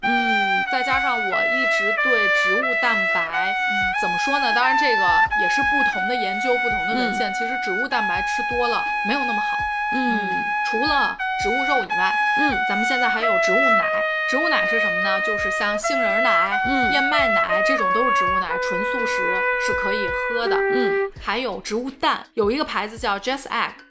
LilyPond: \new Staff \with { instrumentName = "trumpet" } { \time 4/4 \tempo 4 = 91 g''4 fis''4 e''4 d''4 | e''4 fis''4 gis''4 a''4 | gis''4 fis''2. | gis''1~ |
gis''4 fis''4 gis''4 fis''4 | e''4 dis''2. | e''4 fis''4 e''8 dis''8 cis''4 | b'2. g'4 | }